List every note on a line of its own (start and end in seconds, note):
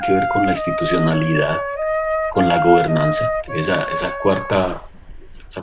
0.00 0.54 F5
0.54 1.09 D#5
1.11 1.76 C#5
1.76 2.31 D#5
2.33 2.87 F5
2.87 3.42 D#5
3.47 4.57 C#5